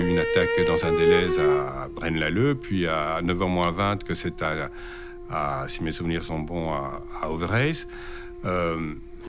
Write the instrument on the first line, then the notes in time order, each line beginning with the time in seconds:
viola
0.00 A#4
0.82 G#4
1.25 F#4
1.67 F4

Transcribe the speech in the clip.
a eu une attaque dans un délai à Braine-l'Alleud, puis à 9h moins 20 que c'est à si mes souvenirs sont bons, à, à euh,